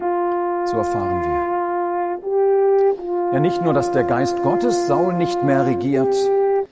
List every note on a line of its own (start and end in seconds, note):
0.00 2.21 F4
2.22 2.96 G4
2.97 5.91 F4
5.91 6.65 G4